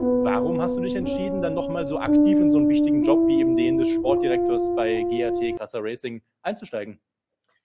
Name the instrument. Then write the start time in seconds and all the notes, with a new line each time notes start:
tuba
0.00 B3
1.03 C#4
2.05 D4
3.02 E4
4.06 F4